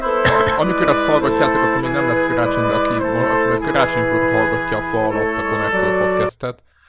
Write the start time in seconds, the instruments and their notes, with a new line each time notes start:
0.00 bassoon B3, oboe E4, clarinet A4, flute C5
0.29 bassoon A3
0.59 bassoon G#3, clarinet E4, oboe B4, flute D5
1.20 bassoon A3, oboe A4, flute C5
1.81 bassoon E3, oboe G#4, flute B4
2.41 bassoon G#3, oboe B4, flute D5
2.99 bassoon A3, oboe A4, flute C5
3.60 bassoon E3, oboe G#4, flute B4
5.09 bassoon A3, oboe A4, flute C#5
5.43 bassoon G#3
5.71 bassoon F#3, clarinet F#4, flute D5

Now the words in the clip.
Amikor ezt hallgatjátok, akkor még nem lesz karácsony, de aki, aki majd karácsonykor hallgatja a fa alatt a Connector podcastet,